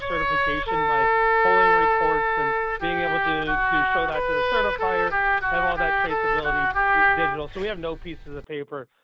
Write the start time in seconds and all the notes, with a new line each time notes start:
0.00 C#5
0.66 A4
2.80 G4
3.46 F#4
4.13 B4
4.78 A4
5.11 G4
5.41 F#4
5.76 G4
6.08 A4
6.43 F#4
6.74 G4